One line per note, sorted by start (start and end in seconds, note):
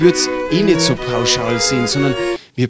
0.00 0.46 B3
0.00 0.48 D#4
0.00 0.47 F#4
0.00 0.71 B4
0.48 0.97 E3
0.48 0.97 E4
0.48 0.70 G#4
0.70 0.94 A#4
0.70 0.95 C#5
0.96 1.44 B3
0.96 1.44 F#4
0.96 1.92 B4
0.96 1.44 D#5
1.44 1.68 A#3
1.44 1.91 G#4
1.44 1.91 F5
1.68 1.92 G#3
1.91 2.36 A#3
1.91 2.15 F#4
1.91 2.36 C#5
1.91 2.15 F#5
2.15 2.36 F4
2.15 2.36 A#5